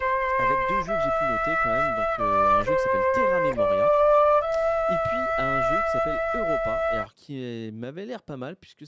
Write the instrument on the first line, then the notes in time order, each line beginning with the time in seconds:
flute
0.00 C5
0.87 E5
2.18 D5
2.66 C5
3.56 D5
4.41 E5